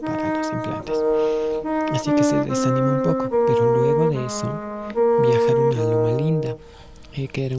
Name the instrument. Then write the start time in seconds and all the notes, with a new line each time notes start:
bassoon
0.00 D#4
0.86 D#3
1.63 D#4
2.04 D4
2.48 C4
3.30 A#3
4.13 G#3
4.94 A#3
5.74 D#3